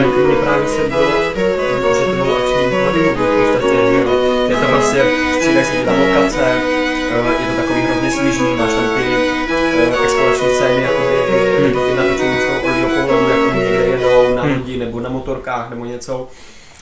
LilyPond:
<<
  \new Staff \with { instrumentName = "violin" } { \time 4/4 \tempo 4 = 133 b'2 e''4 cis''4~ | cis''4 dis''4 cis''4 b'4 | cis''4 dis''4 e''4 fis''4 | gis''4 e''4 fis''2 |
gis''2. fis''4~ | fis''4 gis''4 fis''8 e''8 dis''4 | cis''2 dis''8 e''8 fis''4 | gis''8 fis''8 e''2 dis''4 | }
  \new Staff \with { instrumentName = "viola" } { \time 4/4 fis'4 gis'8 ais'8 b'4 ais'8 b'8 | cis''4. b'4 ais'8 gis'4 | fis'2 gis'4 b'4~ | b'4 ais'4 b'2~ |
b'2 cis''2 | b'2 cis''4 b'4~ | b'4 ais'4 b'2~ | b'4 cis''4 ais'4 b'4 | }
  \new Staff \with { instrumentName = "viola" } { \time 4/4 dis'2 gis'4 fis'4~ | fis'2~ fis'8 e'8 dis'4 | cis'4 b2 dis'4 | e'8 dis'8 cis'4 dis'2 |
e'1 | dis'4 e'4 fis'2 | gis'4 fis'2. | e'4 cis'4 fis'2 | }
  \new Staff \with { instrumentName = "bassoon" } { \time 4/4 b8 ais8 gis4 e4 fis8 gis8 | ais8 fis8 b4 fis4 gis4 | ais4 b4 gis4 b4 | e4 fis4 b2 |
e'4 dis'4 cis'8 b8 a4 | b4 e4 ais4 b4 | e4 fis4 b8 cis'8 dis'4 | e'4 ais4 fis4 b4 | }
>>